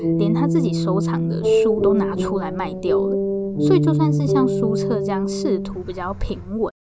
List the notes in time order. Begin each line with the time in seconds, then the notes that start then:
0.00 E3
1.41 A3
1.79 G3
2.15 F#3
2.85 G3
3.55 D3
4.26 G3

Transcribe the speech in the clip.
连他自己收藏的书都拿出来卖掉了。所以，就算是像苏澈这样仕途比较平稳。